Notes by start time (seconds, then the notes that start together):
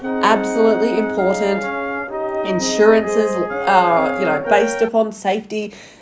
0.00 C4 D#4 G#4 F#5
1.17 C#4 F5
1.61 C#4
2.08 D#4 G4 D#5
2.58 C4 G#4
3.02 G#3 G#4 C5
3.48 C#4 C#5 F5
3.95 C4
4.43 A#3 A#4 G5